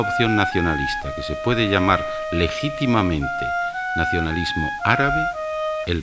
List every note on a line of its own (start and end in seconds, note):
0.00 0.24 F5
0.24 0.51 F#5
0.51 1.02 G#5
1.02 3.16 D#5
3.20 3.72 F5
3.72 4.25 F#5
4.28 4.79 G#5
4.79 5.33 F5
5.33 5.86 D#5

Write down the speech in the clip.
opción nacionalista que se puede llamar legítimamente nacionalismo árabe, el